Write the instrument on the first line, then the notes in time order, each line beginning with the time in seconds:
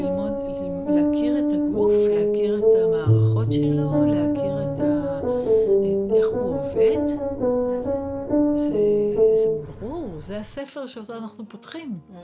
tuba
0.00 C#4
0.85 D4
1.74 G#3
2.60 A3
3.05 A2
3.46 D3
3.91 D4
4.34 C#4
4.79 D4
5.00 C#4
5.23 B3
5.44 A3
5.66 G3
6.09 A3
6.33 B3
6.50 C#4
6.75 A3
6.94 D4
7.16 C#4
7.40 B3
7.84 C#4
8.30 D4
8.71 G#3
9.16 A3